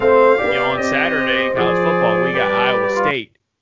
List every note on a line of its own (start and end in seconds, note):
0.00 0.39 A3
0.00 0.37 C4
0.00 0.37 C5
0.00 0.76 F5
0.37 1.54 G4
0.37 1.15 D5
0.43 0.76 B3
0.76 1.54 C4
0.76 1.54 D#5
1.17 2.33 C5
1.55 2.32 F3
1.55 2.33 G#4
1.55 3.11 D5
2.32 3.10 G3
2.32 2.91 G4
2.32 3.11 B4
2.95 3.11 F4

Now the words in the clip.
you know, on Saturday in college football, we got Iowa State,